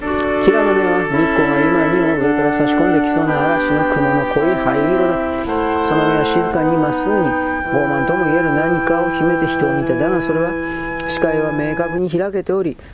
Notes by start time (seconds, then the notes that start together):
0.00 D4 F#4 A4 D5
1.08 C#4 E4 E5
2.15 D4 F#5
3.25 B3 G4 G5
4.38 C4 E4 E5
5.45 A3 C5 F#5
6.52 B3 D#4 B4
7.08 G5
7.63 E3 E4
9.81 G#5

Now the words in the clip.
キラの目は日光が今にも上から差し込んできそうな嵐の雲の濃い灰色だ。その目は静かにまっすぐに傲慢とも言える何かを秘めて人を見た。だがそれは視界は明確に開けており、